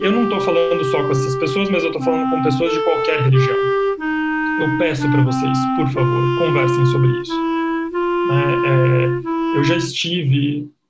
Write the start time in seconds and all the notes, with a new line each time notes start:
0.00 G4
1.98 C4
2.63 A4
3.31 G4
3.97 D#4
4.96 D4
5.24 C4
5.93 F4
7.26 E4
7.90 F4
9.21 E4